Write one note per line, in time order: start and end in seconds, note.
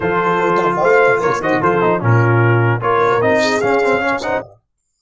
0.00 0.79 F3
0.00 1.42 F4
0.00 0.78 A4
0.00 0.79 C5
0.79 1.20 A3
0.79 1.19 C5
0.79 1.21 F5
1.20 1.40 A#3
1.20 1.40 A#4
1.20 1.41 C#5
1.40 1.60 D#3
1.40 1.62 F#4
1.40 1.60 C5
1.40 1.62 D#5
1.60 2.01 F3
1.60 1.81 F4
1.60 2.00 A4
1.60 2.02 C5
1.81 1.99 D#4
1.99 2.81 A#2
1.99 2.80 C#4
1.99 2.80 F4
1.99 2.81 A#4
2.80 3.21 A#3
2.80 3.21 F4
2.80 3.42 A#4
2.80 3.21 C#5
3.21 3.61 C4
3.21 3.61 D#4
3.21 3.61 D#5
3.42 4.01 G#4
3.61 3.82 C#4
3.61 4.42 C#4
3.61 4.21 F5
3.83 4.00 C4
4.00 4.21 C#4
4.00 4.21 C#5
4.22 4.42 D#4
4.22 4.42 C5
4.22 4.42 F#5